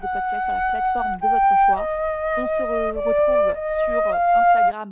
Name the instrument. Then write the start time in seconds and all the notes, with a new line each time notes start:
flute
0.00 F#5
1.21 G5
1.75 D#5
2.94 D5
3.53 D#5
4.12 F5